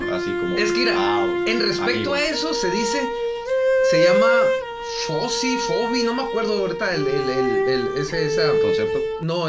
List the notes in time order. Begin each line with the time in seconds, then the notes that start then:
0.00 F4
2.30 A#4
3.46 C5
4.61 A#4
6.93 G4
8.11 A4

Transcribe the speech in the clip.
Así como... Es que, mira, en respecto a eso se dice, se llama Fossi, Fobi, no me acuerdo ahorita el, el, el, ese, esa... ¿Concepto? No,